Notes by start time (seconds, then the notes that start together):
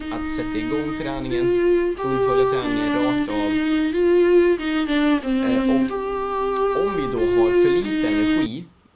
0.00 D#4
1.30 F4
1.97 G4
2.62 D4
3.28 D#4
3.92 F4
4.58 D#4
4.87 D4
5.22 C4
5.89 G4
7.17 F4
7.84 D#4